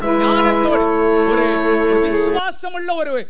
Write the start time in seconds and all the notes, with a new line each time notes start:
0.00 G#3 E4 B4 E5
0.68 A3 A4 C#5
2.08 G#4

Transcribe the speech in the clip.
ஞானத்தோடு ஒரு ஒரு விசுவாசம் உள்ள ஒரு